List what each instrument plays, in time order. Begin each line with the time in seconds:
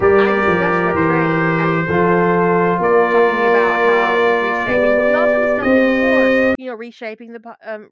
0.00 tuba G3, trombone G4, horn A#4, trumpet D5
0.47 tuba F3
0.94 tuba E3, trumpet C5
1.86 tuba F3, trombone F4, horn A4
2.79 tuba A#3, horn A#4, trumpet D5
4.67 tuba B3, trombone G4, horn D5
5.61 tuba C4, horn C5, trumpet D#5